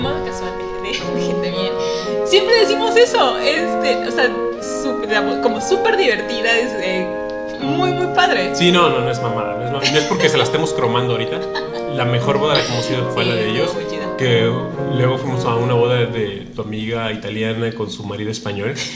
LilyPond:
<<
  \new Staff \with { instrumentName = "flute" } { \time 4/4 \tempo 4 = 118 cis''2. dis''4~ | dis''4 f''4 dis''4 f''4 | cis''4 dis''4 f''4 g''4 | gis''2. f''4~ |
f''1 | dis''2. d''4 | dis''4 c''4 cis''4 c''4 | cis''4 c''4 ais'2 | }
  \new Staff \with { instrumentName = "horn" } { \time 4/4 ais'2 cis''2 | c''4. ais'8 a'8 ais'8 c''4 | ais'4 gis'2 ais'4 | c''2. gis'4~ |
gis'4 ais'4 c''4 ais'4~ | ais'1~ | ais'4 gis'2.~ | gis'2 fis'2 | }
  \new Staff \with { instrumentName = "horn" } { \time 4/4 fis'2 gis'4 ais'4 | gis'8 fis'8 f'4 fis'4 f'4~ | f'4 dis'4 cis'2 | dis'2. cis'4~ |
cis'2 dis'4 d'4 | g'2. f'4 | dis'2 f'4 dis'4 | cis'8 dis'8 f'4 cis'2 | }
  \new Staff \with { instrumentName = "double bass" } { \time 4/4 fis2 f4 fis4 | gis4 cis'4 c'8 ais8 a4 | ais4 c'4 cis'4 ais4 | gis2. cis4 |
cis'4 ais4 gis4 ais4 | dis2. ais4 | g8 dis8 gis8 fis8 f8 fis8 gis8 fis8 | f4 cis4 fis2 | }
>>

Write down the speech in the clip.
Modo casual, de, de- de gente bien. Siempre decimos eso, este, o sea, súper- como súper divertida, es eh, muy, muy padre. Sí, no, no, no es mamada. No es, mamada. No es porque se la estemos cromando ahorita. La mejor boda a que hemos ido fue Sí, la de ellos. muy chida. Que luego fuimos a una boda de tu amiga italiana con su marido español.